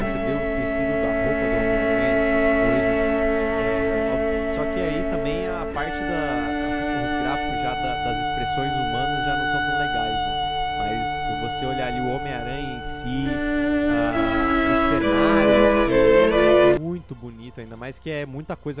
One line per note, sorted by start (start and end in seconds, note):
0.00 5.74 A3
0.00 5.72 C#4
0.00 15.00 A4
0.00 5.74 E5
5.72 14.10 D4
5.72 7.50 D4
5.72 14.11 F#5
7.50 13.23 D3
13.25 14.13 D4
14.11 15.01 C#4
14.11 16.34 E4
14.11 15.00 E5
15.00 15.87 G#3
15.00 15.88 B4
15.00 15.90 D5
15.87 16.75 A3
15.87 16.30 A4
15.87 16.30 C5
16.30 16.77 F4
16.30 16.74 B4
16.30 16.74 D5